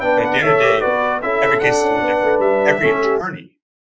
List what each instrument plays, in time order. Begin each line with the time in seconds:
0.00 tuba B3, trombone D4, horn B4, trumpet G5
0.23 trumpet F#5
0.41 tuba A3, trombone A4, horn C#5, trumpet E5
0.61 trombone G4
0.80 tuba B3, trombone F#4, horn B4, trumpet D5
1.21 tuba C#4, trombone E4, horn A4, trumpet E5
1.59 trombone D4, tuba D4, trumpet F#5
1.81 tuba C#4
2.01 tuba B3, horn B4
2.22 tuba A3
2.39 tuba G3, trumpet E5
2.80 tuba A3, trombone C#4, horn A4
3.02 horn G4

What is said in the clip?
But at the end of the day, every case is a little different. Every attorney